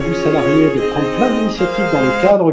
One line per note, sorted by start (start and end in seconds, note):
0.00 0.77 C#4
0.00 0.79 F4
0.00 1.57 G#4
0.00 0.76 C#5
0.76 1.55 C4
0.76 1.56 D#4
0.76 1.54 D#5
1.56 1.95 A#3
1.56 2.31 G#4
1.56 2.31 C5
1.56 2.31 F5
1.96 2.31 G#3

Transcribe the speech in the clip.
vous salariés de prendre plein d'initiatives dans le cadre